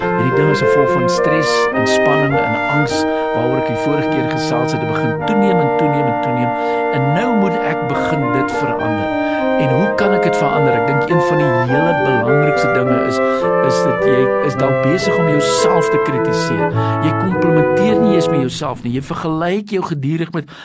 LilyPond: <<
  \new Staff \with { instrumentName = "trumpet" } { \time 4/4 \tempo 4 = 104 c''2 d''4 dis''4 | f''4 g''2.~ | g''4 f''2.~ | f''2.~ f''16 g''8.~ |
g''4~ g''16 f''2 a''8.~ | a''16 g''4 f''4 e''4 d''8.~ | d''4~ d''16 e''4.~ e''16 c''4 | b'4 a'4 b'4 gis'4 | }
  \new Staff \with { instrumentName = "horn" } { \time 4/4 a'8 ais'8 c''4. ais'8 g'4 | ais'1~ | ais'1~ | ais'1~ |
ais'16 c''2 ais'4 c''8.~ | c''16 d''2~ d''8 c''4~ c''16~ | c''16 b'4 c''8. b'4. a'8~ | a'8 gis'8 e'4 fis'4 e'4 | }
  \new Staff \with { instrumentName = "trombone" } { \time 4/4 f'2. dis'4 | d'4 dis'2.~ | dis'4 d'2.~ | d'4.~ d'16 dis'8 f'8 d'8 dis'8.~ |
dis'2~ dis'16 d'4 f'8 e'16~ | e'16 d'4 g'2 a'8.~ | a'16 g'4.~ g'16 e'2~ | e'8. d'16 cis'4 b2 | }
  \new Staff \with { instrumentName = "tuba" } { \time 4/4 f8 g8 a8 f8 ais4 c'4 | ais4 dis'2 dis4~ | dis4 ais2.~ | ais4.~ ais16 c'8 d'8 ais8 dis'8 d'16~ |
d'16 c'8 ais8 gis4 ais4 f'8.~ | f'16 b8 g8 a8 b8 c'4 f8.~ | f16 g4 c8. gis4 a4 | e4 a,4 dis4 e4 | }
>>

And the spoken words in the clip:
hierdie ding is 'n gevolg van stres en spanning en angs waaroor ek die vorige keer gesels het. Dit begin toeneem en toeneem en toeneem en nou moet ek begin dit verander. En hoe kan ek dit verander? Ek dink een van die hele belangrikste dinge is is dit jy is dalk besig om jouself te kritiseer. Jy komplimenteer nie eens met jouself nie. Jy vergelyk jou gedurig met